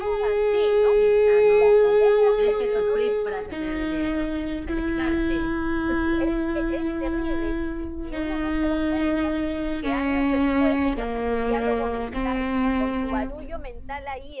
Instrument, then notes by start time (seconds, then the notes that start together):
viola
0.00 G#4
3.51 D#4
4.67 E4
8.11 D#4
9.83 C#4
10.96 A#3
12.13 C4